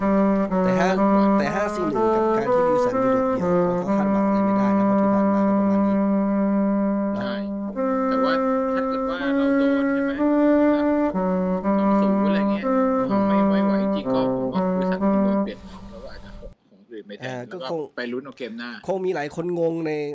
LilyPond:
\new Staff \with { instrumentName = "bassoon" } { \time 4/4 \tempo 4 = 124 g4 fis4 g4 gis4 | a4 b4 c'4 f4 | g1~ | g1 |
c'2. cis'4~ | cis'4 d'2 fis4 | g2 c'4 g4~ | g4 c4 fis4 g4 | }